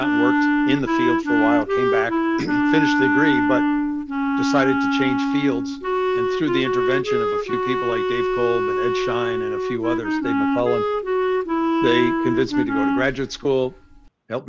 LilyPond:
\new Staff \with { instrumentName = "clarinet" } { \time 4/4 \tempo 4 = 147 d'2 e'4 d'4 | g'4 e'4 d'2~ | d'2 cis'2~ | cis'2~ cis'16 fis'4. f'16~ |
f'16 fis'4 gis'4 fis'4.~ fis'16~ | fis'1 | e'8 dis'8 cis'4 gis'4 fis'4 | e'2~ e'8 d'8 cis'4 | }